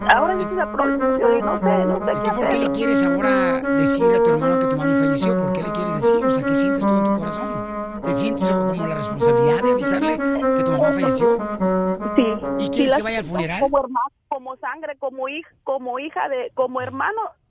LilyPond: \new Staff \with { instrumentName = "bassoon" } { \time 4/4 \tempo 4 = 150 gis2 cis'8 c'8 ais8 gis8 | fis4 gis4 cis4 cis'4 | c'4 cis'4 ais4 c'4 | cis'4 fis4 gis4 ais8 c'8 |
cis'4 g4 gis2 | cis4 fis4 gis4 ais4 | b8 cis'8 dis'8 cis'8 c'4 cis'8 c'8 | ais8 gis8 fis4 gis4 cis4 | }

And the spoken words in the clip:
ahora ese es el problema, Piolín, no sé, no sé ¿y qué tú por qué le quieres ahora decir a tu hermano que tu mami falleció? ¿Por qué le quieres decir? O sea, ¿qué sientes tú en tu corazón? ¿Te sientes como la responsabilidad de avisarle que tu mamá falleció? Sí. ¿Y quieres Sí, que vaya al funeral? Como hermano, como sangre, como hija, como hija de, como hermano,